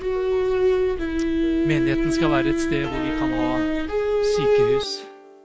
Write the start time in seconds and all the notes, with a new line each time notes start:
0.00 F#4
0.98 E4
2.91 D#4
3.88 G#4